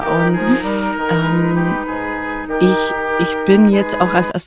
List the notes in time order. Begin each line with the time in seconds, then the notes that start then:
0.00 D#3 D#4 G4 A#4
0.32 F3 G#4
0.62 G3 A#4
0.97 D#3
1.21 G#3 B4
1.54 G4
1.86 G#2 G#4
2.47 D#3 G4 A#4
3.71 G#3 G#4 B4